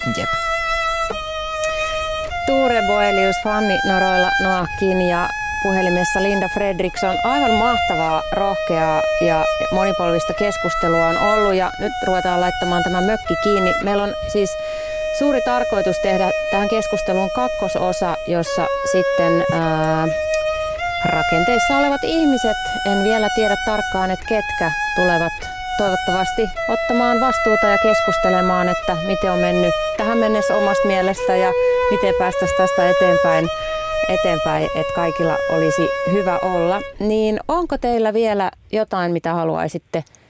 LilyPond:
\new Staff \with { instrumentName = "violin" } { \time 4/4 \tempo 4 = 52 e''4 dis''4 f''4 g''4 | gis''2 f''4 dis''4~ | dis''4 e''4 fis''4. e''8 | dis''1 |
cis''4 dis''4 f''4 fis''4~ | fis''4 gis''4 fis''4 e''4~ | e''4 dis''4 cis''4 b'4 | cis''4 dis''4 cis''2 | }